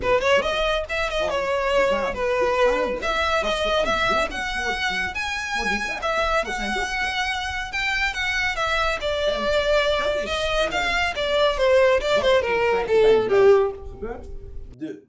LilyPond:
\new Staff \with { instrumentName = "violin" } { \time 4/4 \tempo 4 = 140 b'8 cis''8 dis''4 e''8 dis''8 cis''4~ | cis''4 b'2 e''4 | dis''4 e''4 fis''2 | gis''2 e''4 fis''4~ |
fis''2 g''4 fis''4 | e''4 d''2. | dis''4 f''4 d''4 c''4 | d''8 c''8 ais'4 a'4 g'4 | }